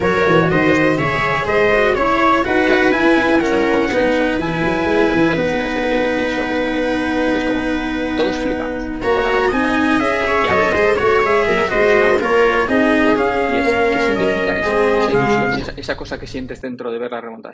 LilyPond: <<
  \new Staff \with { instrumentName = "trumpet" } { \time 4/4 \tempo 4 = 123 cis''4 dis''4 e''4 dis''4 | cis''4 fis''4 gis''4 fis''4~ | fis''4 gis''2 fis''4~ | fis''1~ |
fis''2~ fis''8 ais''4 gis''8~ | gis''8 e''4 dis''4 cis''8 e''4 | dis''4 cis''4 dis''4 f''4~ | f''4 dis''2 f''4 | }
  \new Staff \with { instrumentName = "viola" } { \time 4/4 ais'4 c''4 cis''4 c''4 | cis''4 b'2 ais'4 | b'1~ | b'1~ |
b'2~ b'8 cis''4 dis''8~ | dis''4 cis''4 c''8 cis''4 ais'8 | c''4 ais'4 gis'2 | ais'2 gis'2 | }
  \new Staff \with { instrumentName = "cello" } { \time 4/4 fis'2 gis'4. fis'8 | e'4 fis'4 e'4 cis'4 | dis'4 e'2 dis'4~ | dis'1~ |
dis'2~ dis'8 fis'4 dis'8~ | dis'8 gis'4 a'8 gis'16 a'16 fis'8 gis'4 | fis'4 f'4 dis'4 cis'4~ | cis'2 c'4 gis4 | }
  \new Staff \with { instrumentName = "tuba" } { \time 4/4 fis8 e8 dis4 cis4 gis4 | cis'4 dis'4 e'2 | b4 e8 fis8 gis8 e8 b4~ | b1~ |
b2~ b8 ais4 c'8~ | c'8 cis'4 fis8 gis8 a8 gis8 fis8 | gis4 ais4 c'4 cis'4 | ais4 fis4 gis4 cis4 | }
>>